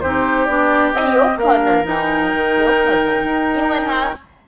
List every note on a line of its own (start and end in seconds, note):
0.00 0.47 C4
0.00 0.48 D#4
0.00 1.38 G4
0.00 0.45 C5
0.45 0.93 B3
0.45 0.94 D4
0.45 0.91 D5
0.92 1.36 C4
0.92 1.40 C4
0.92 1.38 D#5
1.36 1.82 A#3
1.36 4.15 A#4
1.36 1.85 F5
1.43 1.83 D4
1.83 4.14 D#4
1.83 2.33 D#4
1.83 4.16 G5
2.33 3.23 D#3
3.23 4.15 D#4